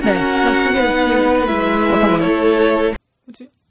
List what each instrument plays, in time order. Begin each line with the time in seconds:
0.00 viola C#4, cello F#4, violin A#4 F#5
0.73 cello B3, viola D#4, violin B4
1.47 cello G#3, viola E4, violin E5
2.19 cello A3, violin A4 C#5